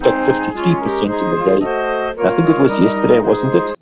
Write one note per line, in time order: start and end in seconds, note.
0.00 0.53 G#2
0.00 0.53 C4
0.00 0.53 D#4
0.00 0.78 G#4
0.54 1.59 G#3
0.54 1.07 C#4
0.54 0.80 F4
0.78 1.08 G4
0.78 1.05 A#4
1.07 1.34 D#4
1.07 1.61 G#4
1.07 1.59 C5
1.35 1.59 F4
1.59 2.13 A3
1.59 2.12 F#4
1.59 2.16 C5
1.59 2.13 D#5
2.15 2.43 A#3
2.15 2.65 F4
2.15 3.23 A#4
2.15 2.69 C#5
2.43 2.66 G#3
2.65 3.20 G3
2.65 3.72 D#4
2.65 3.22 D#5
3.21 3.74 G#3
3.21 3.75 G#4
3.21 3.75 C5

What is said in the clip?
In fact, 53% in the day. And I think it was yesterday, wasn't it?